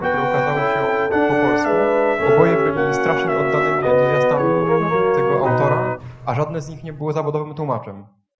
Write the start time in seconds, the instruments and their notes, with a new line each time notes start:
0.00 tuba B3, trombone F#4, horn B4, trumpet G5
0.55 tuba C#4, trombone E4, horn A4
1.10 trombone D4, tuba D4, trumpet F#5
1.64 tuba G#3, horn B4, trumpet E5
2.18 tuba A3, trombone C#4, horn A4
2.46 horn G4
2.73 tuba A#3, horn F#4, trumpet F#5
3.27 trumpet E5
3.81 trombone B3, tuba B3, trumpet D#5
4.36 tuba E3, horn G#4, trumpet C#5
4.67 trombone A#3
4.79 trombone G#3
4.88 tuba F#3, trombone A#3, horn F#4
5.44 tuba B2, trombone D#4, trumpet B4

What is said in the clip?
które ukazały się po polsku. Oboje byli strasznie oddanymi entuzjastami tego autora, a żadne z nich nie było zawodowym tłumaczem.